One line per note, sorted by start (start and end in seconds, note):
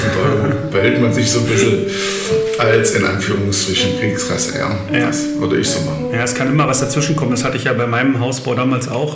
0.00 0.73 C#4
0.75 1.50 D4
1.51 2.26 G3
2.26 2.60 A3
2.60 2.97 G#3
3.00 3.75 F#3
3.77 4.50 B3
4.50 4.88 C#4
4.88 5.62 D4
5.64 5.97 C#4
5.97 6.72 B3
6.74 7.49 C#4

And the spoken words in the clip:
Euro behält man sich so ein bisschen als in Anführungsstrichen Kriegskasse. Ja, ja. Das würde ich so machen. Ja, es kann immer was dazwischen kommen. Das hatte ich ja bei meinem Hausbau damals auch.